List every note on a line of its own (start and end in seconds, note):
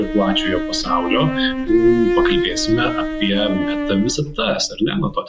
0.00 0.83 D#4
0.85 1.66 C4
1.66 2.48 F4
2.48 3.31 D#4
3.32 4.16 D4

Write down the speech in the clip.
plačiojo pasaulio. Mm, pakalbėsime apie meta visatas, ar ne? Nuo to